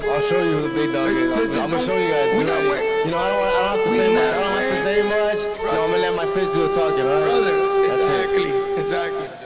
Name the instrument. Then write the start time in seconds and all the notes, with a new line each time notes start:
violin
0.01 G#4
0.63 E4
1.86 A4
2.45 G4
2.78 A4
3.11 B4
3.72 A4
4.32 G#4
5.58 A4
6.19 G4